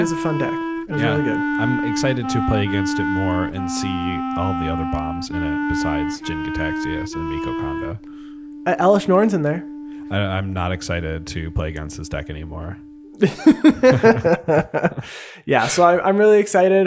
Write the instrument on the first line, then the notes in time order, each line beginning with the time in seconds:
clarinet
0.00 E4
0.89 D4
2.20 C4
2.63 D4
3.53 C4
5.29 D4
6.20 D#4
7.09 E4
7.92 D4